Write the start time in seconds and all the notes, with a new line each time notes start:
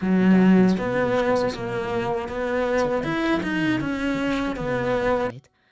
0.01 F#3
0.77 B3
1.54 A#3
2.28 B3
3.03 E4
3.42 D#4
3.80 C#4
4.56 B3